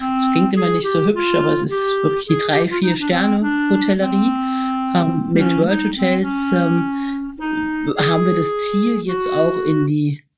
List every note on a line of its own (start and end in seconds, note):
0.00 0.54 C4
0.54 0.82 G#4
0.82 1.11 G4
1.13 1.67 F4
1.67 2.24 G4
2.26 2.51 G#4
2.51 2.65 G4
2.69 2.81 F4
2.81 2.95 D#4
2.98 3.10 D4
3.10 3.38 C4
3.40 3.96 D4
3.98 5.36 C4
5.36 5.64 C#4
5.65 5.94 D#4
5.94 6.20 C4
6.20 7.33 C#4
7.37 7.93 D#4
7.93 9.05 G#4
9.05 9.90 F#4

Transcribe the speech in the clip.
Das klingt immer nicht so hübsch, aber es ist wirklich die drei, vier Sterne Hotellerie. Ähm, mit mhm. World Hotels ähm, haben wir das Ziel, jetzt auch in die